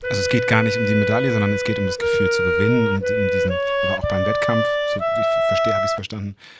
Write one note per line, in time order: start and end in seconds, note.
0.02 1.99 B4
1.99 2.99 A#4
3.00 3.49 B4
3.49 3.99 C#5
4.01 4.99 D5
4.99 5.98 E5